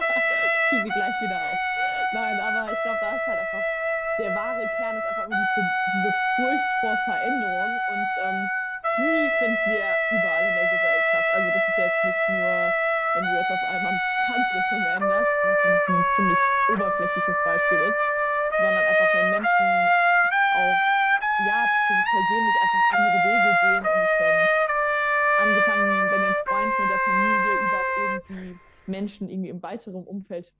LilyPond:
\new Staff \with { instrumentName = "trumpet" } { \time 4/4 \tempo 4 = 68 e''4 fis''2 e''4~ | e''2 fis''2~ | fis''2 e''2~ | e''2. fis''4~ |
fis''4 d''4 cis''4 d''4~ | d''4 dis''4 f''4 g''4 | gis''4 ais''4 f''4 dis''4 | d''2 c''2 | }